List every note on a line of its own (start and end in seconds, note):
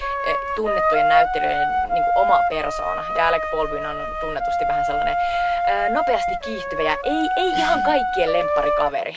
0.00 0.60 C#5
0.64 0.93 D#5
0.93 1.24 F5
1.24 1.87 F#5
1.88 2.50 F5
2.50 4.38 D#5
4.38 6.41 F5
6.41 7.03 C#5
7.03 8.26 F#5
8.26 8.89 D5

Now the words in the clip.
eh, tunnettujen näyttelijöiden niin kuin oma persoona. Ja Alec Baldwin on tunnetusti vähän sellainen eh, nopeasti kiihtyvä ja ei, ei ihan kaikkien lempparikaveri.